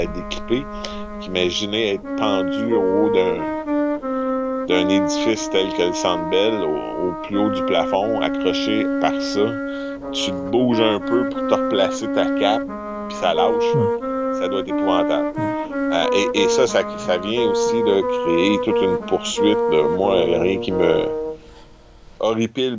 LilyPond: \new Staff \with { instrumentName = "bassoon" } { \time 4/4 \tempo 4 = 90 gis2. cis'4 | ais4 dis'8 d'8 c'4 d'4 | dis'2. c'4 | cis'2. cis4 |
dis'8 cis'8 c'4 cis'4 gis4 | ais4 c'4 d'4 dis'8 cis'8 | b8 ais8 gis4 ais4 b4 | ais8 gis8 ais4 ais,4 dis4 | }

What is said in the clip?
la déclipper. Imaginez être pendu au haut d'un d'un édifice tel que le Centre Bell, au, plus haut du plafond, accroché par ça. Tu te bouges un peu pour te replacer ta cape, puis ça lâche. Ça doit être épouvantable. Euh, et, ça, ça, vient aussi de créer toute une poursuite. Moi, n'y a rien qui me horripile